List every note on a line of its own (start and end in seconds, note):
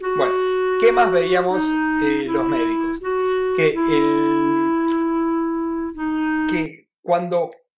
0.00 1.48 F#4
1.48 2.23 D#4
2.24 2.98 E4
3.01 3.72 F#4
3.72 5.94 E4
5.94 6.66 D#4